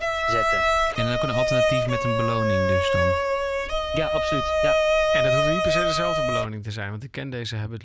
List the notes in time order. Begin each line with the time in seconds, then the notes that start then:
0.00 E5
0.95 D#5
1.88 C#5
3.69 D#5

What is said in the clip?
zetten. En dan ook een alternatief met een beloning dus dan. Ja, absoluut. Ja. En dat hoeft niet per se dezelfde beloning te zijn, want ik ken deze habit